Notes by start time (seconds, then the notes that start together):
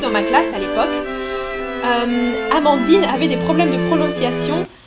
0.00 A3 E4 A4 C5
0.52 B3 D4 G4 D5
1.03 C4 E5
1.60 B3
2.08 A3 A4 F5
2.60 G3 E4 E5
3.12 F3 A4 D5
3.64 F4
4.14 E3 B3 G#4